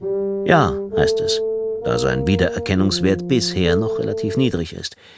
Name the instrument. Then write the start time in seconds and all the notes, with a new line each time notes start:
tuba
0.00 G3
0.90 A3
1.81 A#3
2.74 F3
3.61 A3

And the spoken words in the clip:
Ja, heißt es da sein Wiedererkennungswert bisher noch relativ niedrig ist,